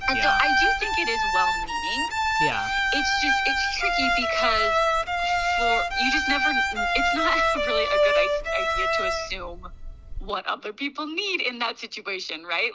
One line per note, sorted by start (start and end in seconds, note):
0.00 0.80 G5
0.80 1.64 A5
1.67 2.10 A#5
2.10 2.52 A5
2.52 3.78 G5
3.80 4.21 F5
4.21 5.06 E5
5.06 5.90 F5
5.90 6.75 G5
6.75 7.17 F5
7.17 7.56 E5
7.56 8.40 D5
8.45 9.29 E5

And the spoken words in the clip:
And so I do think it is well meaning. yeah. It's just it's tricky because for you just never it's not really a good idea to assume what other people need in that situation, right?